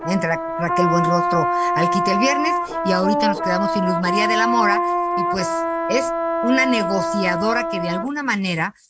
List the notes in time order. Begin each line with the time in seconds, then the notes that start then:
0.00 E4
0.67 F4
2.70 E4
3.01 D4
3.38 E4
4.04 F4
5.37 E4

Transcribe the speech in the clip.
Entra Raquel Buenrostro al quite el viernes y ahorita nos quedamos sin Luz María de la Mora y pues es una negociadora que de alguna manera